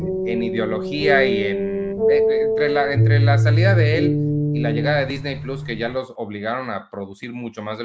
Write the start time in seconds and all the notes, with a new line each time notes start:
0.00 F#3
1.00 G3
1.97 A3
2.94 A2
3.94 D3